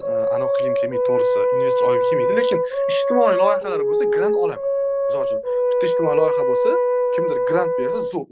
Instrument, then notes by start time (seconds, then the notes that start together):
horn
0.00 C#5
0.91 B4
2.70 C#5
3.62 G#4
4.53 C#5
5.43 B4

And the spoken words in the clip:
e, anavi qilgim kelmaydi to'g'risi investor olgim kelmaydi lekin ijtimoiy loyihalar bo'lsa grant olaman. Misol uchun bitta ijtimoiy loyiha bo'lsa kimdir grant bersa zo'r